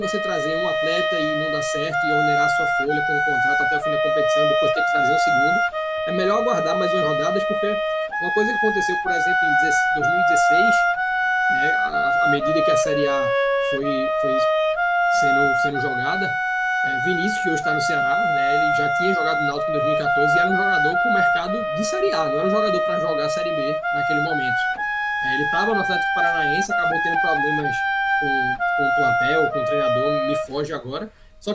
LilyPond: \new Staff \with { instrumentName = "clarinet" } { \time 4/4 \tempo 4 = 63 dis''2 f''4 fis''4 | dis''4 f''4 dis''2~ | dis''8 gis''4 fis''4 f''4 fis''8~ | fis''8 f''8 dis''8 cis''4 dis''4 f''8~ |
f''8 fis''2 f''4.~ | f''8 dis''8 f''8 fis''8 f''8 dis''4.~ | dis''4 f''8 fis''8 gis''4 g''4 | f''16 gis''16 g''16 gis''16 g''4 f''4 dis''4 | }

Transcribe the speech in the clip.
você trazer um atleta e não dar certo e onerar sua folha com o um contrato até o fim da competição, depois ter que trazer um segundo. É melhor aguardar mais umas rodadas, porque uma coisa que aconteceu, por exemplo, em 2016, né, à medida que a Série A foi, foi sendo, sendo jogada, é, Vinícius, que hoje está no Ceará, né, ele já tinha jogado no Náutico em 2014 e era um jogador com mercado de Série A, não era um jogador para jogar Série B naquele momento. É, ele estava no Atlético Paranaense, acabou tendo problemas com, com o plantel, com o treinador, me foge agora. Só